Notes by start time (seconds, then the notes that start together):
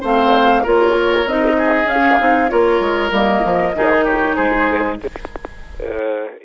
0.00 A3 C4 C5 F5
0.63 A#3 F4 A#4 C#5
1.25 C4 D#4 D#5
1.57 G#4
1.84 C#4 F5
2.18 C4 D#4
2.48 A#3 F4 A#4 C#5
2.80 G#3
3.10 G3 A#3 D#5
3.44 F3
3.74 D#3 D#4 G#4
4.05 G4 C#5
4.35 G#3 G#4 C5